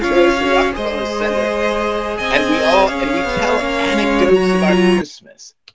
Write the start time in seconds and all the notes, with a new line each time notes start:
0.00 C#4 F4 C#5 F5
0.37 F#4
0.73 G#3 G#4 C5 D#5
2.17 C4 D#5 G#5
2.85 C#4 C#5 F5
3.24 B3
3.59 A#3 C#4
3.92 G#3
4.30 F#3 F#4 A#5
4.67 F4